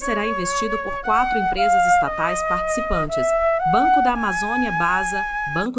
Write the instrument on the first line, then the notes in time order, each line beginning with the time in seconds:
flute
0.00 C#5
1.03 F#5
1.56 F5
2.04 D#5
3.08 E5
3.59 F#5
4.13 G#5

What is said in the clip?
será investido por quatro empresas estatais participantes: Banco da Amazônia Basa, Banco